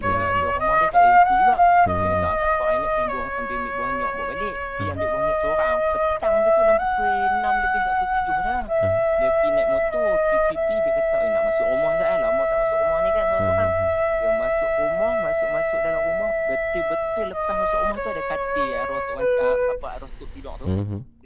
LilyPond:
\new Staff \with { instrumentName = "flute" } { \time 4/4 \tempo 4 = 97 cis''4 dis''8 f''8 fis''8 f''8 dis''4~ | dis''4 cis''2. | dis''2 e''4 fis''4~ | fis''2 e''2 |
dis''4 e''2.~ | e''1~ | e''1 | dis''4 cis''2 b'4 | }